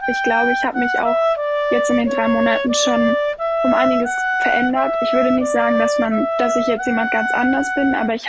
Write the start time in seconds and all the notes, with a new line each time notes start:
0.00 G5
0.73 F#5
1.04 E5
1.36 D5
2.04 C#5
2.68 D5
3.38 E5
4.04 F#5
4.73 E5
5.39 D5
6.09 E5
6.77 F#5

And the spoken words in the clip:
Ich glaube, ich habe mich auch jetzt in den drei Monaten schon um einiges verändert. Ich würde nicht sagen, dass man, dass ich jetzt jemand ganz anders bin, aber ich